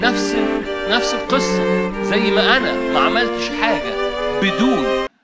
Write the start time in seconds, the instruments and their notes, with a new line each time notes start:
0.00 cello G3, viola A#3, violin D4 G4
0.30 cello A3, viola C4
0.61 cello A#3, viola D4, violin G4 D5
1.26 cello F#3, violin A4 C5
1.90 cello G3, violin G4 A#4
2.54 cello A3, viola C4, violin F4 C5
3.19 viola A#3, cello A#3, violin D5
3.49 viola D4, violin A#4
3.81 cello B3, viola G4, violin D5
4.16 viola G#4
4.45 cello C4, viola G4, violin D#5
4.80 violin C5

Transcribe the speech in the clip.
نفس نفس القصة زي ما أنا ما عملتش حاجة بدون